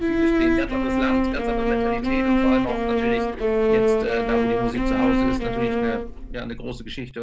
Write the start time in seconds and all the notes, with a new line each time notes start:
0.00 E4
0.68 C4
1.37 A#3
2.03 C4
2.67 A#3
3.39 A3
4.07 A#3
4.75 C4
5.39 A#3